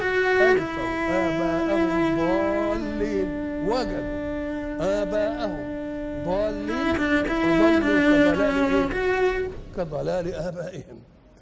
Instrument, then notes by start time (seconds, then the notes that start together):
cello
0.00 F#4
0.58 E4
2.80 D4
6.68 E4
6.97 D4
7.28 E4
7.81 D4
8.35 C#4
8.91 F#4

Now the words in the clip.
ألفوا آباءهم ضالين. وجدوا آباءهم ضالين فضلوا كضلال إيه؟ كضلال آبائهم.